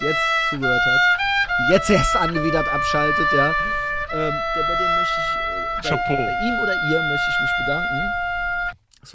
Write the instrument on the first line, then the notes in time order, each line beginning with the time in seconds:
oboe
0.00 E5
0.61 F5
1.18 G5
1.47 F5
1.73 E5
2.34 D5
4.08 E5
5.83 F5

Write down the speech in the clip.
jetzt zugehört hat und jetzt erst angewidert abschaltet, ja, ähm, bei dem möchte ich, bei, bei, ihm oder ihr möchte ich mich bedanken. Es